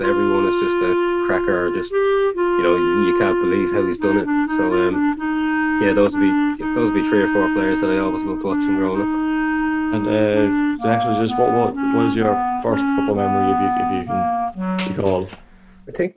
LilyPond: \new Staff \with { instrumentName = "clarinet" } { \time 4/4 \tempo 4 = 128 f'1 | g'4 f'2.~ | f'8 dis'8 d'8 dis'8 f'8 d'8 dis'4~ | dis'4 d'4 dis'2~ |
dis'2 d'4 dis'4~ | dis'2 d'4 ais4 | b4 cis'4 b4 cis'4 | b2 ais4 fis4 | }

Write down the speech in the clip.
everyone is just a cracker or just you know you can't believe how he's done it. So um, yeah, those would be those would be three or four players that I always loved watching growing up. And uh, the next one is just what what what is your first football memory if you if you can recall? I think